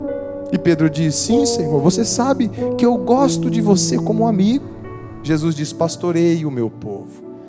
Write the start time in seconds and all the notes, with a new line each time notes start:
0.00 C#4
1.29 A#3
1.90 F#3
2.57 B3
3.17 E3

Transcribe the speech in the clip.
E Pedro diz: Sim, Senhor, você sabe que eu gosto de você como amigo. Jesus diz: Pastorei o meu povo.